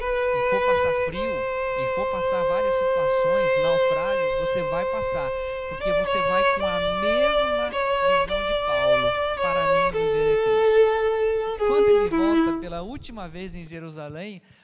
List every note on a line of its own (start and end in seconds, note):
0.00 1.10 B4
1.13 5.80 C5
5.80 6.06 D5
6.06 6.59 C#5
6.59 7.69 D5
7.72 8.27 C#5
8.28 9.37 D5
9.37 9.92 C#5
9.93 11.58 A4
11.58 12.11 G#4
12.11 12.66 E4